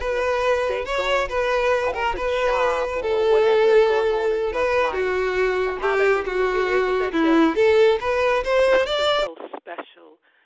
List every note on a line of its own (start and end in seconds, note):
0.00 0.85 B4
0.85 1.28 C#5
1.28 1.93 B4
1.94 2.15 A#4
2.16 3.02 B4
3.02 4.52 A4
4.52 4.92 B4
4.92 5.79 F#4
5.81 6.25 G4
6.25 7.11 F#4
7.12 7.55 E4
7.55 7.98 A4
8.00 8.43 B4
8.43 8.86 C5
8.86 9.27 D5